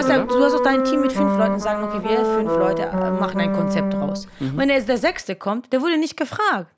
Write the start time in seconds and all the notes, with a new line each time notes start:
0.00 C4
0.26 B3
0.69 C4
1.14 G3
1.59 G#3
2.02 A3
2.43 E3
2.91 F#3
3.32 G3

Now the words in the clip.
Hast ja, du hast doch dein Team mit fünf Leuten und sagen, okay, wir fünf Leute machen ein Konzept raus. Mhm. Wenn jetzt der Sechste kommt, der wurde nicht gefragt.